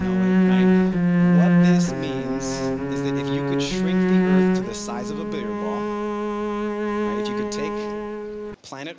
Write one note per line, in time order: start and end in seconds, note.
0.00 0.92 F#3
0.93 1.85 F3
1.87 2.78 C3
2.78 3.69 C#3
3.69 4.62 F#3
4.62 8.54 G#3